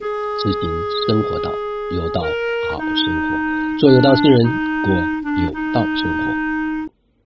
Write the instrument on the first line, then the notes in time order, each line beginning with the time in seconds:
clarinet
0.01 G#4
2.20 A#4
2.77 D#4
3.83 D4
4.41 D#4
5.22 D4
5.52 D#4